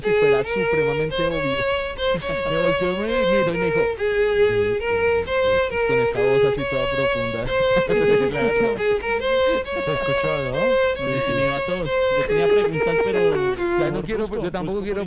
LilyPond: \new Staff \with { instrumentName = "violin" } { \time 4/4 \tempo 4 = 137 gis'4 ais'4. c''8 cis''4~ | cis''8 c''8 cis''2 c''4 | ais'4 gis'2 ais'4 | c''4 ais'4 gis'4 cis''4~ |
cis''4 c''4 gis'4 ais'4 | gis'8 ais'8 c''4 cis''2 | c''4 cis''2 c''4 | gis'4 ais'4 gis'8 fis'8 f'4 | }